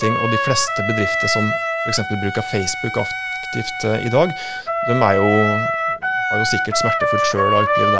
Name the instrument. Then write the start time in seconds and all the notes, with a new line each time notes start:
trumpet
0.00 C#5
0.66 E5
1.97 F#5
4.65 E5
6.01 F#5
6.70 E5
7.00 D5
7.35 C#5
7.66 D5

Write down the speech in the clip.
ting. Og de fleste bedrifter som f.eks. bruker Facebook aktivt eh, i dag, de jo, har jo sikkert smertefullt sjøl opplevd